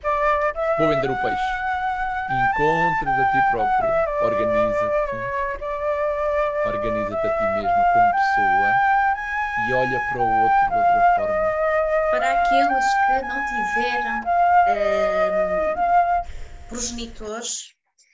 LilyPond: \new Staff \with { instrumentName = "flute" } { \time 4/4 \tempo 4 = 118 d''4 e''4 fis''2~ | fis''8 g''8 a''4 g''4 fis''8 e''8 | d''2 cis''4 d''4~ | d''2 e''4 f''4 |
g''2 gis''2 | g''4 f''4 dis''2 | f''4 g''4 gis''2 | f''4 dis''2 f''4 | }